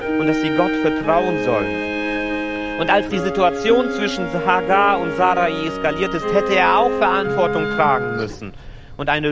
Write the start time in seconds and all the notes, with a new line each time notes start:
0.00 D#4 A#4 G5
1.02 G#3 C5 G#5
3.09 C#4 G#4 F5
3.66 C4
4.15 A#3 A#4
4.66 G#3
5.17 F#3 D#5
6.20 G#3 C4 G#4
7.22 C#3 G#3 F5